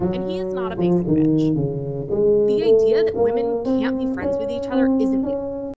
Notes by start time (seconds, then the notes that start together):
0.00 F#3
0.77 F3
1.07 D#3
1.55 C#3
2.10 G#3
2.61 A3
3.15 A#3
3.65 C4
4.21 C#4
4.71 C4
5.23 C#4